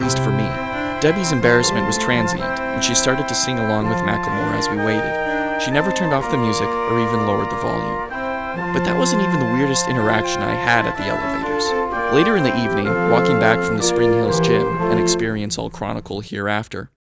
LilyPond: <<
  \new Staff \with { instrumentName = "trumpet" } { \time 4/4 \tempo 4 = 126 g''2. a''4~ | a''4 g''2. | a''2 g''2 | a''4 ais''2.~ |
ais''4 g''4 a''2~ | a''4. g''8 a''2~ | a''4 g''2 f''4~ | f''4 d''4 c''2 | }
  \new Staff \with { instrumentName = "viola" } { \time 4/4 c''1~ | c''1~ | c''4 ais'2. | c''4 d''2.~ |
d''4 c''2.~ | c''2. e''4 | a'4 d''4 c''8 g'8 a'4~ | a'4 f'4 g'4 f'4 | }
  \new Staff \with { instrumentName = "trombone" } { \time 4/4 e'2. f'4~ | f'4 e'2. | f'2 dis'2~ | dis'4 f'2.~ |
f'4 e'4 f'2~ | f'2. e'4 | f'2 e'4 c'4~ | c'4 ais2 a4 | }
  \new Staff \with { instrumentName = "double bass" } { \time 4/4 c4 c'8 d'8 e'8 c'8 f8 g8 | a8 f8 c'2. | f4 d'4 dis'4 d'4 | c'4 ais2.~ |
ais4 c'4 f2~ | f4 f'4. e'8 d'8 cis'8 | d'8 c'8 ais4 c'4 f4~ | f4 ais4 e4 f4 | }
>>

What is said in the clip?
least for me. Debbie's embarrassment was transient, and she started to sing along with Macklemore as we waited. She never turned off the music or even lowered the volume. But that wasn't even the weirdest interaction I had at the elevators. Later in the evening, walking back from the Spring Hills gym, an experience I'll chronicle hereafter,